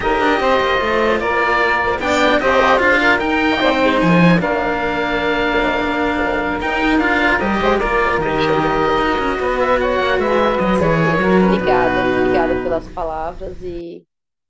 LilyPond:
<<
  \new Staff \with { instrumentName = "oboe" } { \time 4/4 \tempo 4 = 150 dis''2. d''4~ | d''4 g''4 dis''4 f''4 | g''2 gis''4 f''4~ | f''1~ |
f''8 g''4 f''4 dis''4 d''8~ | d''8 dis''2.~ dis''8 | e''8 fis''4 e''4 dis''8 cis''4~ | cis''8 b'2.~ b'8 | }
  \new Staff \with { instrumentName = "saxophone" } { \time 4/4 ais'4 c''2 ais'4~ | ais'4 d''4 c''4. ais'8~ | ais'4 c''2 ais'4~ | ais'1~ |
ais'2. c''8 ais'8~ | ais'2.~ ais'8 b'8~ | b'8 cis''4 b'2 gis'8 | ais'4 fis'2. | }
  \new Staff \with { instrumentName = "cello" } { \time 4/4 g'2 f'2~ | f'4 d'4 g'4 f'4 | dis'2. d'4~ | d'1~ |
d'8 dis'4 f'4 g'4 f'8~ | f'8 g'2 fis'4.~ | fis'2. gis'4 | fis'8 cis'8 dis'2. | }
  \new Staff \with { instrumentName = "cello" } { \time 4/4 dis'8 d'8 c'8 ais8 a4 ais4~ | ais4 b4 c'4 d'4 | dis'4 c'4 f4 ais4~ | ais1~ |
ais8 dis'4 d'4 g8 gis8 ais8~ | ais8 dis2 dis'8 cis'8 b8~ | b4 ais8 gis4 fis8 e4 | fis4 b,2. | }
>>